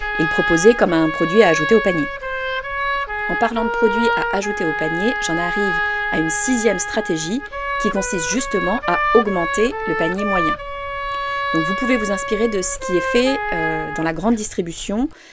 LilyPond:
\new Staff \with { instrumentName = "oboe" } { \time 4/4 \tempo 4 = 136 gis'2 cis''2~ | cis''4 c''4 cis''4 gis'4 | ais'2 gis'2~ | gis'1~ |
gis'4 cis''4 b'4 cis''4 | d''4 cis''4 a'4 d''4 | cis''1~ | cis''4 c''4 gis'2 | }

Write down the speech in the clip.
et le proposer comme un produit à ajouter au panier. En parlant de produits à ajouter au panier, j'en arrive à une sixième stratégie qui consiste justement à augmenter le panier moyen. Donc vous pouvez vous inspirer de ce qui est fait euh, dans la grande distribution,